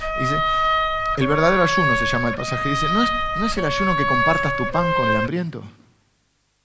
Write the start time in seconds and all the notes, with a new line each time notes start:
0.00 D#5
1.19 C#5
2.37 D#5
3.56 C#5
4.72 C5